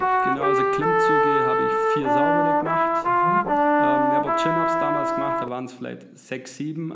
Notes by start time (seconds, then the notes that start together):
0.00 F#4
0.42 G4
0.81 A4
2.04 D4
2.65 E4
3.04 F4
3.48 D4
4.26 E4